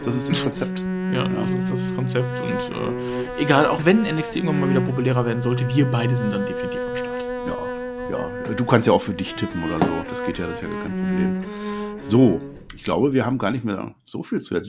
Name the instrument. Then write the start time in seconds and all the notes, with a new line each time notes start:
cello
0.00 C#3
0.54 F#3
2.16 B3
2.73 B2
3.25 B3
3.80 A#3
4.36 F#3
4.89 B3
9.27 E4
9.52 D#4
9.78 C#4
10.06 B3
10.35 A#3
10.63 G#3
10.87 F#3
11.44 G#3
12.00 C#3